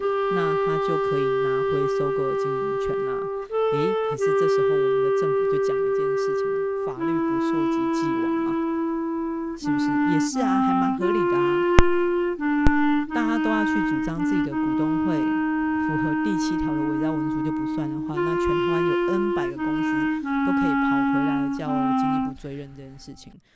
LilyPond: \new Staff \with { instrumentName = "clarinet" } { \time 4/4 \tempo 4 = 86 g'1~ | g'4 a'4 g'2~ | g'2 e'2~ | e'4.~ e'16 d'4 c'4 f'16~ |
f'4.~ f'16 d'4 dis'4~ dis'16~ | dis'16 d'8 dis'2.~ dis'16~ | dis'2 f'2 | dis'4 cis'2 c'4 | }